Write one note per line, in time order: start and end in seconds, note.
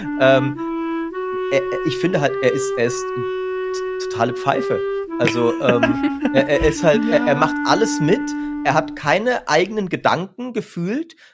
0.00 0.54 D4
0.54 1.11 E4
1.11 2.24 F#4
2.24 2.81 G4
2.83 4.50 F#4
4.50 5.07 G4
5.07 5.63 E4
5.63 6.20 C#4
6.20 6.48 D4
6.50 6.74 E4
6.74 9.01 D4